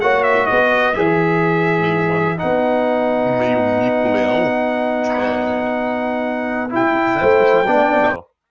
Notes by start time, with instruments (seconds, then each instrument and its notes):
0.00 tuba A#3, trombone F#4, horn C#5, trumpet F#5
0.23 trumpet E5
0.46 tuba B3, horn B4, trumpet D#5
0.94 tuba E3, trombone G#4, trumpet E5
2.37 tuba B3, trombone D#4, trumpet F#5
6.69 trombone E4, tuba E4, trumpet G5
7.19 tuba A3, horn C5
7.66 tuba B3, trombone D4, horn D5